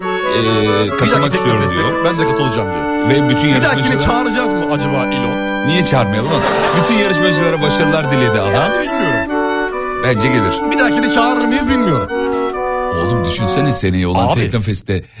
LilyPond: <<
  \new Staff \with { instrumentName = "oboe" } { \time 4/4 \tempo 4 = 139 cis''4 fis''4 e''4 d''4~ | d''4 cis''4 fis''2~ | fis''2. g''4~ | g''2~ g''8 ais''4 a''8~ |
a''4. g''4 fis''4 g''8~ | g''8 a''4 fis''4 d''4 e''8~ | e''8 fis''2~ fis''8 e''4 | fis''8 e''8 d''2 cis''4 | }
  \new Staff \with { instrumentName = "saxophone" } { \time 4/4 a'8 b'8 cis''8 d''8 cis''8 b'8 a'4 | b'4 a'2.~ | a'2. b'4~ | b'2~ b'8 d''4.~ |
d''4 c''8 b'4 c''4 d''8~ | d''8 e''4 a'4 b'4 a'8~ | a'2. b'4 | fis'2 f'4 fis'4 | }
  \new Staff \with { instrumentName = "clarinet" } { \time 4/4 fis'4. a'8 gis'4 fis'4 | e'2 d'2~ | d'1~ | d'2~ d'8 g'4.~ |
g'8 fis'4 d'4 a'4 g'8 | fis'8 e'4 fis'2 e'8~ | e'8 d'2.~ d'8 | cis'4 b4 gis4 ais4 | }
  \new Staff \with { instrumentName = "bassoon" } { \time 4/4 fis8 gis8 a8 b8 cis'4 fis4 | gis4 a4 d'2~ | d'2 d4 g4~ | g2. a8 b8 |
c'8 d'4 g4 a4 b8~ | b8 cis'4 d'4 b4 cis'8~ | cis'8 d'2~ d'8 gis4 | ais4 b2 fis4 | }
>>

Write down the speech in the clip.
e, katılmak istiyorum Teknofest'e diyor. Ben de katılacağım diyor. Ve bütün Bir dahakini yarışmacılara... çağıracağız mı acaba Elon? Niye çağırmayalım oğlum? Bütün yarışmacılara başarılar diledi adam. Yani bilmiyorum. Bence gelir. Bir dahakini çağırır mıyız bilmiyorum. Oğlum düşünsene seneye olan Abi. Teknofest'te